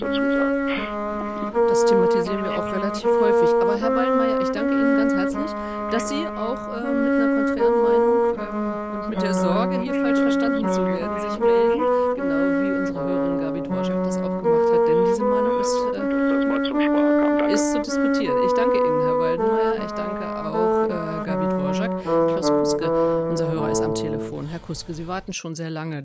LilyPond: \new Staff \with { instrumentName = "bassoon" } { \time 4/4 \tempo 4 = 79 cis'4 gis4 ais4 gis4 | ais4 c'4 cis'4 gis4~ | gis4 cis'4 ais4 gis4 | fis4 cis'4 fis8 gis8 ais8 b8 |
cis'4 cis4 fis4 ais4 | b4 cis'4 d'4. cis'8 | b4. a8 gis4 a8 gis8 | fis4 e8 d8 e4 a,4 | }